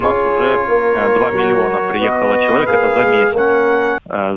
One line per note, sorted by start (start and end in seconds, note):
0.00 0.67 C#4
0.00 1.32 F4
0.00 0.67 G#4
0.00 2.00 C#5
0.67 1.32 A#3
0.67 1.97 A#4
1.32 1.98 F#3
1.32 2.66 F#4
1.97 2.67 B3
1.97 3.31 B4
1.97 2.66 D#5
2.66 2.99 A#3
2.66 3.32 G#4
2.66 3.33 F5
2.99 3.32 G#3
3.32 3.98 A#3
3.32 3.98 C#4
3.32 3.98 A#4
3.32 3.98 F#5